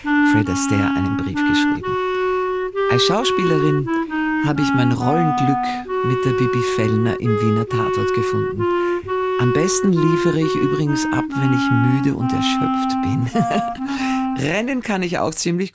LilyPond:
\new Staff \with { instrumentName = "clarinet" } { \time 4/4 \tempo 4 = 133 d'4 cis'2 d'4 | fis'2 g'4 fis'4~ | fis'8 e'8 dis'4 cis'4 b4~ | b4 fis'2. |
gis'4 fis'2 f'4 | fis'2 f'4 fis'4 | dis'4 cis'2 c'4~ | c'4. ais4 c'16 cis'16 c'4 | }